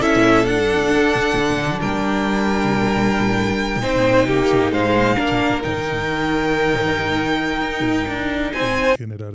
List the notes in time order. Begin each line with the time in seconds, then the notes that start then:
0.00 C#4 E4 A4 E5
0.44 D4 F#5
1.35 D3
1.80 G3 A#4 G5
3.81 C4 D#4 C5
4.27 A#3 G4
4.71 G#3 C5 F5
5.16 A#3 D4 A#4
5.61 D#3 D#4 G5
7.61 D#4
8.07 D4
8.52 C4 C5 G#5